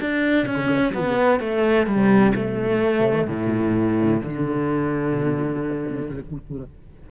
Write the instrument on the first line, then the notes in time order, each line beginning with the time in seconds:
cello
0.00 D4
0.46 C#4
0.93 B3
1.39 A3
1.86 G3
2.35 A3
3.27 A2
4.22 D3